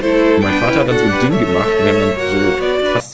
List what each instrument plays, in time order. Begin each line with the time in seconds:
0.00 cello A3, viola E4, violin A4 C5
0.40 cello B3, viola D4, violin B4 G5
0.65 cello C#4, viola E4
0.87 cello D4, viola F#4, violin A4 F#5
1.09 viola G4, violin B4
1.29 cello A3, viola A4, violin C#5 E5
2.15 cello A#3, viola F#4, violin F#5
2.58 cello B3, violin D5
2.80 cello D4, violin B4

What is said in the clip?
und mein Vater hat dann so ein Ding gemacht und wir haben dann so fast